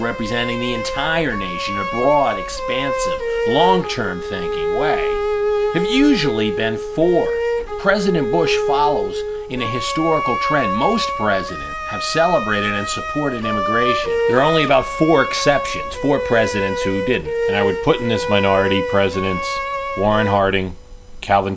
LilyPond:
\new Staff \with { instrumentName = "viola" } { \time 4/4 \tempo 4 = 94 c''2 cis''2 | c''4 ais'4 gis'2~ | gis'2. ais'4 | gis'2. cis''4~ |
cis''2 dis''2~ | dis''4 d''4 ais'8 dis''8 cis''4~ | cis''4 b'2 ais'4 | b'2 cis''4. b'8 | }